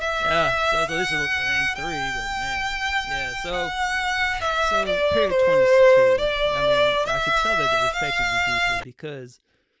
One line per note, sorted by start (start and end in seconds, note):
0.00 0.88 E5
0.88 1.75 F#5
1.75 3.51 G5
3.53 4.40 F#5
4.40 4.84 E5
4.86 5.29 D5
5.29 6.18 C5
6.18 7.05 D5
7.05 7.93 E5
7.93 8.81 F5